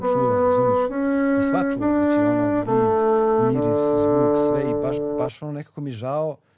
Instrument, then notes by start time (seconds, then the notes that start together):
bassoon
0.00 B3
0.88 C#4
1.79 D4
2.66 A3
3.52 D3